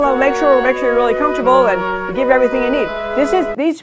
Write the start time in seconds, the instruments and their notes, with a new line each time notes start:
0.00 bassoon A#3, viola F#4, oboe C#5, flute F#5
0.70 bassoon B3, flute D#5
1.10 oboe B4
1.40 bassoon F#3, oboe A#4, flute C#5
2.13 bassoon B3, oboe B4, flute D#5
2.49 bassoon A#3
2.84 bassoon G#3, viola G#4, flute E5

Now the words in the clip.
we'll make sure we make sure you're really comfortable, and we give you everything you need." This is these